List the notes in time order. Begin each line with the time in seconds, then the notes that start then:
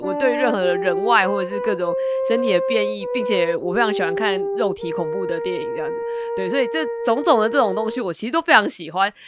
0.01 D4
0.59 G4
1.19 C5
1.49 B4
1.80 C5
2.99 B4
3.60 G4
4.78 A#4